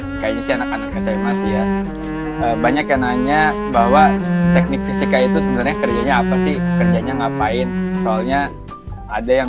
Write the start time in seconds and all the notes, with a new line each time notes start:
0.00 C#4
0.92 G3
1.85 D#3
2.80 G#3
3.75 G3
4.20 F3
4.66 G3
5.62 G#3
6.07 F#3
6.55 F3
7.00 C#3
7.48 F#3